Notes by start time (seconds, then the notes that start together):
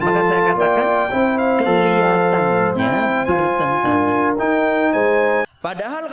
0.00 F3 F4 A4 A5
0.55 A#3 D5 G5
1.10 C4 E4 C5
1.37 F5
1.65 F3 A4
2.74 C4 E4 G5
3.25 F4 G#5
3.83 D4 A#4
4.38 D#4 G5
4.91 G#3 C5 G#5